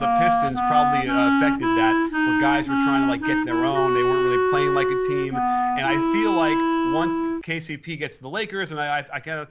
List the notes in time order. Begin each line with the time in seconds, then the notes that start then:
0.00 A#3
0.53 B3
1.05 C#4
1.59 E4
2.10 D#4
2.65 C#4
3.19 D#4
3.46 E4
3.71 F#4
5.29 B3
5.83 E4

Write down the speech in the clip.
the Pistons probably uh, affected that, where guys were trying to like get their own. They weren't really playing like a team. And I feel like once KCP gets to the Lakers, and I, I kind of